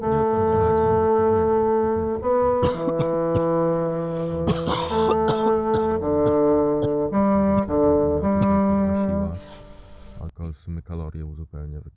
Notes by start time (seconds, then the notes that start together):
0.00 A3
2.21 B3
2.73 E3
4.89 A3
6.00 D3
7.10 G3
7.67 D3
8.20 G3